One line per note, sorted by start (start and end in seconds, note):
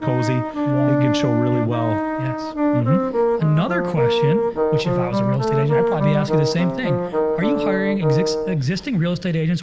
0.00 0.54 D#4
0.54 1.68 D4
1.69 2.54 D#4
2.54 2.83 D4
2.84 3.12 C4
3.12 3.38 A#3
3.38 3.66 G#3
3.66 3.95 F3
3.95 4.52 A#3
4.55 4.83 D#3
4.84 5.10 F3
5.10 5.37 G3
5.37 5.66 A3
5.68 5.96 A#3
5.98 6.27 G3
6.27 6.55 D#3
6.55 6.82 C3
6.82 7.10 F3
7.11 7.39 D#3
7.39 7.96 D3
7.99 8.57 D#3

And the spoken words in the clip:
cozy. Warm. It can show really well. yes. Mm-hmm. Another question, which if I was a real estate agent, I'd probably ask you the same thing. Are you hiring exis- existing real estate agents